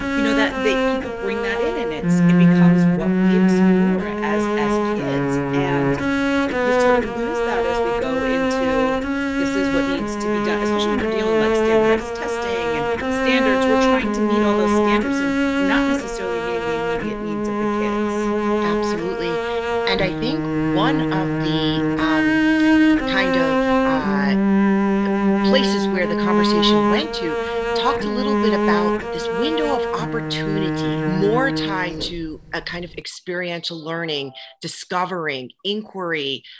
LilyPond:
\new Staff \with { instrumentName = "cello" } { \time 4/4 \tempo 4 = 60 cis'8 c'8 ais4 f4 fis4 | gis4 cis4 cis'8 b8 ais4 | c'4 cis'4 gis4 a4 | ais4 c'4 gis4 cis'4 |
ais4 gis2 ais4 | dis2 dis'4 c'4 | g2 gis4 ais4 | gis4 ais4 dis2 | }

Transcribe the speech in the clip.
you know, that they people bring that in and it's it becomes what we explore as as kids. And you sort of lose that as we go into this is what needs to be done especially when we're dealing with like standardized testing and standards we're trying to meet all those standards and not necessarily meeting the immediate needs of the kids. Absolutely. And i think one of the um, kind of uh, places where the conversation went to talked a little bit about this window of opportunity more tied to a kind of experiential learning discovering inquiry